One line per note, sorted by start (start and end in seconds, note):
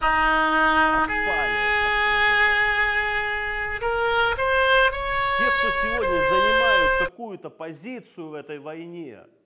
0.00 1.08 D#4
1.08 3.80 G#4
3.81 4.35 A#4
4.37 4.91 C5
4.91 6.00 C#5
6.00 7.09 C5